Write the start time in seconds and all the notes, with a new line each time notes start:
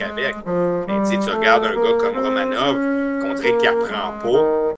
0.00 G#3
0.45 F3
0.86 G3
1.30 A3
1.74 A#3
2.13 C4
2.60 C#4
3.42 A#3
3.90 G#3
4.30 D#3